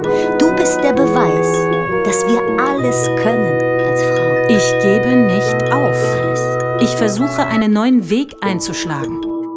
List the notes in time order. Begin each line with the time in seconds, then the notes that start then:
0.00 G#3 B3 D#4 B4
0.47 F#3
0.93 E3 G#4 C#5
1.86 F#3 A#3 F#4
2.77 B2 B3 D#5
7.17 C#4 E5